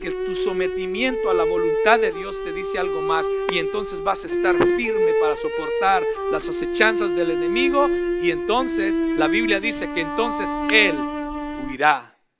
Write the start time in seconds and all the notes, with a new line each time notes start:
0.01 F#4
1.08 A4
2.11 G4
4.29 F4
4.84 A4
5.35 A#4
5.90 A4
6.14 G4
6.42 F4
8.57 E4
9.62 D4